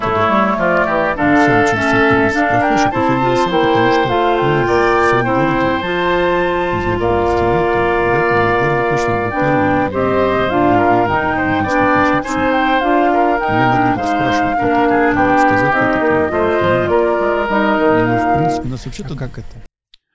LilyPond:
<<
  \new Staff \with { instrumentName = "flute" } { \time 4/4 \tempo 4 = 103 cis''4 d''4 f''4 e''4 | f''8 g''8 a''4 g''4 f''8 g''8~ | g''2 a''2 | f''1 |
g''4 dis''4 f''4 g''4~ | g''4 gis''8 g''8 f''4 g''4 | f''2 g''4 dis''4~ | dis''4 d''4 dis''4 f''4 | }
  \new Staff \with { instrumentName = "oboe" } { \time 4/4 e'4 f'8 g'8 a'2~ | a'8 ais'8 c''2. | d''4 c''2. | d''1~ |
d''4 c''4. ais'4 c''8 | d''4 c''4. ais'4. | c''4 ais'8 gis'8 g'2 | c''4 ais'2. | }
  \new Staff \with { instrumentName = "clarinet" } { \time 4/4 a2 d'4 cis'4 | d'4 e'8 f'8 e'4 f'4~ | f'4 e'4 f'2~ | f'1 |
d'4 g'4 f'4 dis'4 | d'4 dis'4 f'4 dis'8 d'8 | dis'4 d'2 dis'4 | f'2 dis'2 | }
  \new Staff \with { instrumentName = "bassoon" } { \time 4/4 a8 g8 f8 e8 d4 a4 | d'4 c'4 ais4 a4 | ais4 c'4 f2 | ais1 |
b4 c'4 d'4 dis'4 | b4 c'4 d'4 dis'4 | gis4 ais4 b4 c'8 ais8 | a8 f8 ais8 gis8 g8 dis8 ais,4 | }
>>